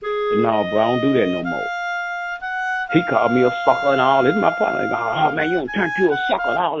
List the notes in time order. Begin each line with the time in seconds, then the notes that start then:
0.02 G#4
0.49 D#5
1.44 F5
2.40 F#5
2.88 F5
5.37 F#5
5.66 G#5
6.09 F#5
6.37 F5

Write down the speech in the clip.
So no, bro, I don't do that no more. He called me a sucker and all. This is my partner. oh, man, you don't turn to a sucker and all.